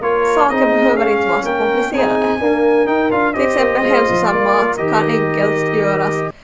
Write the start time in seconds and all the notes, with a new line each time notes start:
0.00 A#3 F4 A#4 C#5
0.49 C4 D#4 G#4 D#5
0.95 C#4 F5
1.42 A#3 A#4 G5
1.92 C4 D#4 G#4 G#5
2.39 A#3 D4 A#4
2.86 D#4 G5
3.10 D4 F4 F5
3.33 C4 G4 C5 D#5
3.56 A#3
3.81 G#3 F4
4.09 F3
4.26 A#3 D5
4.33 A#4
4.77 D#3 G4 D#5